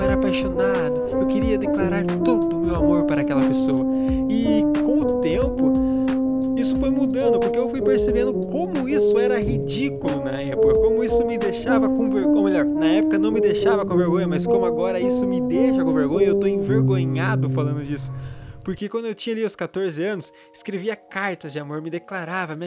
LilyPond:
\new Staff \with { instrumentName = "tuba" } { \time 4/4 \tempo 4 = 108 c'4 b4 c'4 d'16 f8. | e'4 d'4 c'2 | d'4 b4 c'2~ | c'4 ais4 gis4 fis4 |
gis4 cis4 cis'4 a4 | ais4 c'4 d'4 dis'4 | gis8 g8 f4 ais4 b4 | c'4 g4 c2 | }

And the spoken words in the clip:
era apaixonado, eu queria declarar todo o meu amor para aquela pessoa. E com o tempo, isso foi mudando, porque eu fui percebendo como isso era ridículo na época, como isso me deixava com vergonha, ou melhor, na época não me deixava com vergonha, mas como agora isso me deixa com vergonha, eu tô envergonhado falando disso. Porque quando eu tinha ali os 14 anos, escrevia cartas de amor, me declarava, me